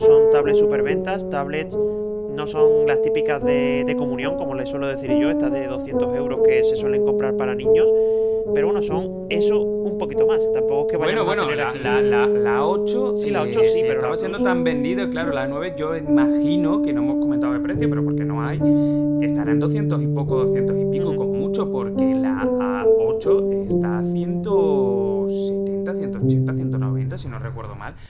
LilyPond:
\new Staff \with { instrumentName = "tuba" } { \time 4/4 \tempo 4 = 71 a8 gis8 fis4 gis4 a4 | b4 cis'4 d'8 cis'8 b8 a8 | gis4 a4 gis8 fis8 gis4 | a2 gis2 |
a4 b4 cis'4 d'4~ | d'4 d4 d'4 d4 | g2 c'8 b8 a8 g8 | f4 g2 c4 | }